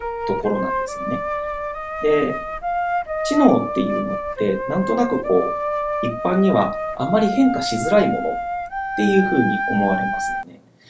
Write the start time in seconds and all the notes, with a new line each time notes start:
0.00 A#4
0.43 C5
0.87 D5
1.73 D#5
2.61 F5
3.06 D#5
3.48 D5
4.36 C5
5.23 D5
6.08 D#5
6.98 F5
8.70 G5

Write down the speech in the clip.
ところなんですよね。で知能っていうのってなんとなくこう一般にはあまり変化しづらいものっていうふうに思われますよね。